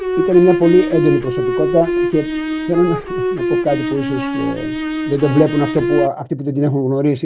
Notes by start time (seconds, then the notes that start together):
0.00 F#4
0.33 F4
0.61 D#4
0.91 F4
1.22 F#4
1.83 F4
2.12 D#4
2.73 G#4
3.06 F#4
3.37 F4
3.66 D#4
3.96 C#4
4.55 D#4
5.19 C#4
5.46 D#4
5.78 F4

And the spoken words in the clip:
Ήταν μια πολύ έντονη προσωπικότητα και θέλω να, να πω κάτι που ίσως ε, δεν το βλέπουν αυτό που αυτοί που δεν την έχουν γνωρίσει.